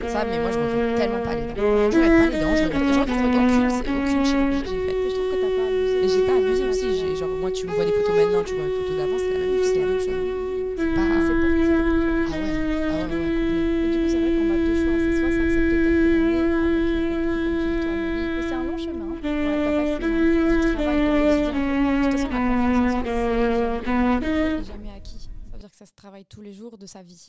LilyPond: \new Staff \with { instrumentName = "viola" } { \time 4/4 \tempo 4 = 78 ais2 gis8 e'8 dis'8 cis'8 | b4 cis'4 fis'2~ | fis'2 gis'4 fis'4~ | fis'2 e'2 |
dis'4 e'2.~ | e'1~ | e'4 d'4 e'4 d'4 | cis'4 b4 ais4 b8 dis'8 | }